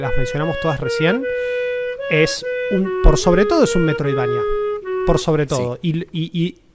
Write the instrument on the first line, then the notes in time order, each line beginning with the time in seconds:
clarinet
0.00 B4
0.39 C#5
0.81 A#4
1.20 B4
1.97 C#5
2.41 B4
2.81 F#4
3.20 G#4
3.61 A#4
4.00 G#4
4.82 F#4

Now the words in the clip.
las mencionamos todas recién, es un, por sobre todo es un Metroidvania. Por sobre todo. Y, y- y-